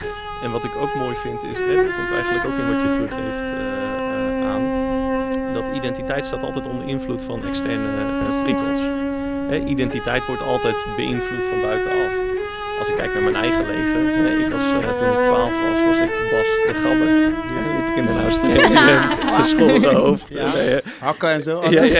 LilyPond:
\new Staff \with { instrumentName = "cello" } { \time 4/4 \tempo 4 = 97 gis'2~ gis'8 fis'8 f'4 | cis'4 c'2.~ | c'1 | cis'1 |
gis'2 fis'2 | gis'4 fis'8 e'8 dis'4. cis'8 | b4 e'4 a'4 dis'4 | e'2. dis'4 | }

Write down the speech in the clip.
En wat ik ook mooi vind is, hè, dat komt eigenlijk ook in wat je teruggeeft aan, dat identiteit staat altijd onder invloed van externe prikkels. Hè, identiteit wordt altijd beïnvloed van buitenaf. Als ik kijk naar mijn eigen leven, hè, ik was toen ik 12 was, was ik Bas de Gabber. Ja. En liep ik in een Australië, ja. geschoren hoofd. Ja. En, Hakken en zo, alles.